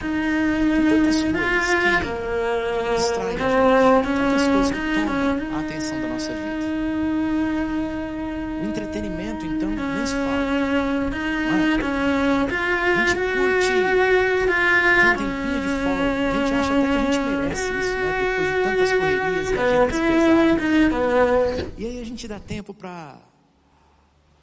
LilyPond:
\new Staff \with { instrumentName = "cello" } { \time 4/4 \tempo 4 = 89 dis'2 f'4 ais4~ | ais4 c'4 cis'4 dis'8 cis'8 | dis'1~ | dis'2~ dis'8 cis'4.~ |
cis'8 dis'4 cis'4 f'4 fis'8~ | fis'4. f'4 cis'4.~ | cis'2 fis'2~ | fis'4 b8 e'4 dis'8 b4 | }